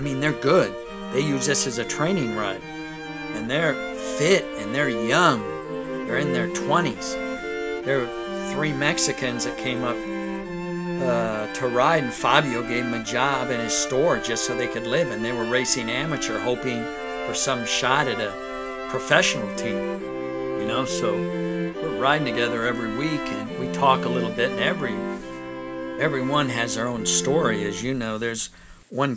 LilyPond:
<<
  \new Staff \with { instrumentName = "violin" } { \time 4/4 \tempo 4 = 69 d''4 dis''4 f''4 g''4 | f''8 dis''8 d''4 c''2 | f''4 g''2. | a''4 g''4 a''8 g''8 f''4 |
g''4 a''4. g''8 f''4 | g''8 f''8 e''4 d''4 c''4~ | c''4 d''4 e''4 d''4~ | d''4 c''2 a'4 | }
  \new Staff \with { instrumentName = "violin" } { \time 4/4 ais'1 | c''4. ais'4 a'16 g'16 a'8 ais'8 | c''8 a'8 d''4 c''2~ | c''4 b'4 e''4 d''4~ |
d''8 c''4 d''8 e''4 d''4~ | d''4. c''4 b'8 g'4 | a'4 g'8 f'8 e'4 a'4 | g'8 f'8 e'2 f'4 | }
  \new Staff \with { instrumentName = "viola" } { \time 4/4 f'4 g'4 f'4 dis'8 d'8 | c'4 d'8 f'8 g'8 c'8 f'4 | c'8 f'4. e'8 d'8 e'4 | f'4 d'4 e'4 a'4 |
g'4 f'4 e'4 a'4 | g'2~ g'8 f'8 e'4 | f'8 e'8 d'4 c'2 | b4 c'2. | }
  \new Staff \with { instrumentName = "cello" } { \time 4/4 ais4 g4 d4 dis4 | a4 ais4 dis4 f8 g8 | a8 d'8 ais8 g8 c'8 ais8 a8 g8 | f4 f'4 cis'4 d'4 |
e'4 f'4 cis'4 d'8 c'8 | b4 c'4 g4 c4 | f4 b4 c'4 f4 | g4 c2 f4 | }
>>